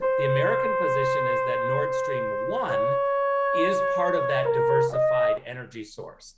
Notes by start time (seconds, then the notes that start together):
0.00 C5
2.67 C#5
4.45 A#4
4.92 D#5